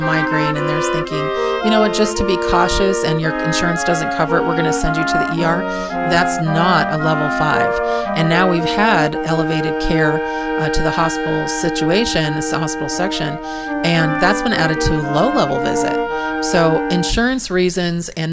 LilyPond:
<<
  \new Staff \with { instrumentName = "flute" } { \time 4/4 \tempo 4 = 112 c''4 d''4 dis''4 f''8 dis''8 | d''2 dis''4 f''4 | fis''4 f''4 dis''4 f''4 | dis''2 d''4 dis''4 |
f''4 g''2.~ | g''1~ | g''8 f''8 g''2. | f''2 g''2 | }
  \new Staff \with { instrumentName = "oboe" } { \time 4/4 g'8 a'8 b'4 c''2 | ais'2 gis'2 | ais'4 f'4 ais'4 gis'4 | g'4 f'2 g'4 |
ais'1~ | ais'1~ | ais'2 d''4 g'4 | c''4 ais'2. | }
  \new Staff \with { instrumentName = "clarinet" } { \time 4/4 dis'4 f'4 g'4 f'4~ | f'2 dis'4 cis'4~ | cis'2. c'4 | ais4 c'4 ais4. dis'8~ |
dis'8 d'8 dis'2.~ | dis'1~ | dis'2 d'4 dis'4~ | dis'4 d'4 dis'4 d'4 | }
  \new Staff \with { instrumentName = "bassoon" } { \time 4/4 c'2~ c'8 ais8 a4 | ais2 c'4 cis'4 | ais4 gis4 fis4 f4 | g4 gis4 ais4 g8 dis8 |
ais4 dis2.~ | dis1 | dis'4. d'8 c'8 b8 c'8 ais8 | gis4 ais4 dis2 | }
>>